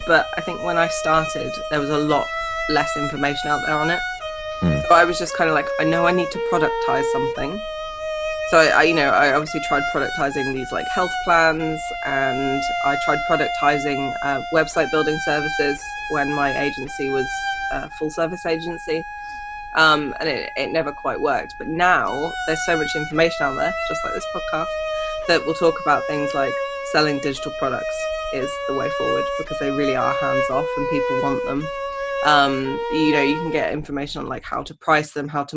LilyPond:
\new Staff \with { instrumentName = "violin" } { \time 4/4 \tempo 4 = 57 dis''2 e''4 fis''4 | dis''4 cis''4 ais'4 dis''4~ | dis''4 f''8 fis''16 gis''16 fis''4 f''4~ | f''2 g''4 gis''4 |
g''4 gis''2.~ | gis''4 fis''4 e''4 dis''4 | cis''2 dis''4 cis''4 | dis''8 cis''8 b'4 cis''4 ais'4 | }